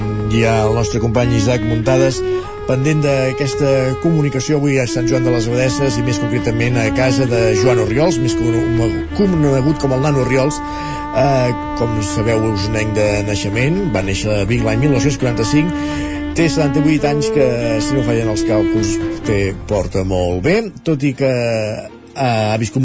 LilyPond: \new Staff \with { instrumentName = "viola" } { \time 4/4 \tempo 4 = 99 gis'2 cis'8 dis'8 f'8 fis'8 | gis'1 | e'4 d'2 cis'4 | fis'4 e'2 d'4~ |
d'1~ | d'1 | cis'4 d'2 cis'4 | a4 d'4 e'4.~ e'16 d'16 | }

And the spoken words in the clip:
hi ha el nostre company Isaac Muntades. Pendent d'aquesta comunicació avui a Sant Joan de les Abadesses i més concretament a casa de Joan Oriols, més conegut com el Nano Oriols, eh, com sabeu usonenc de naixement, va néixer a Vic l'any 1945 té 78 anys que, si no fallen els càlculs, té, porta molt bé, tot i que eh, ha viscut